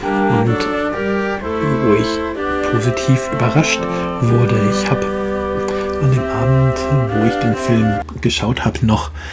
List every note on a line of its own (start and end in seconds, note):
0.00 0.45 G3
0.00 0.46 A#3
0.00 0.45 D4
0.00 0.47 G4
0.45 0.92 F#3
0.45 0.93 D4
0.45 0.92 A4
0.45 1.40 D5
0.92 1.42 G3
0.92 1.40 G4
0.92 1.39 A#4
1.40 2.37 A3
1.40 2.35 E4
1.40 2.34 A4
1.40 2.34 C5
2.34 2.83 B3
2.34 2.83 D4
2.34 3.28 G4
2.34 2.82 D5
2.82 3.30 C4
2.82 4.23 C4
2.82 3.77 E5
3.30 3.77 A3
3.30 4.25 A4
3.78 4.25 F3
3.78 6.14 D5
4.23 6.14 G3
4.23 6.12 B3
4.23 8.02 G4
6.14 7.08 C4
6.14 7.09 C4
6.14 7.08 E5
7.08 7.57 B3
7.08 7.53 D4
7.08 7.55 F5
7.53 7.77 C4
7.53 8.02 C4
7.53 7.79 E5
7.77 8.00 D4
7.77 8.02 F5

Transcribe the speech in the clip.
und wo ich positiv überrascht wurde. Ich habe an dem Abend, wo ich den Film geschaut habe, noch